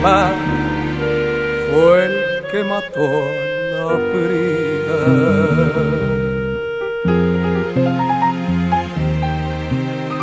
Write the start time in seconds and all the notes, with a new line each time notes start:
0.00 D#4
0.97 A#4
1.93 C5
2.42 C#5
2.92 C5
3.86 A#4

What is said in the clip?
da. Fue el que mató a la prida.